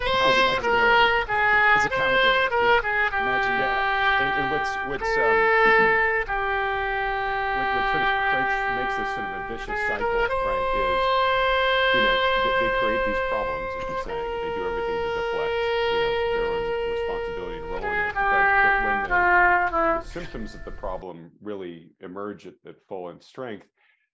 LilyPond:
\new Staff \with { instrumentName = "oboe" } { \time 4/4 \tempo 4 = 96 c''4 ais'4 gis'4 c''4 | ais'8 gis'8 g'2. | a'2 g'2~ | g'2.~ g'8 gis'8 |
ais'8 c''2.~ c''8~ | c''2~ c''8 ais'4.~ | ais'1~ | ais'8 gis'8 g'4. f'4 e'8 | }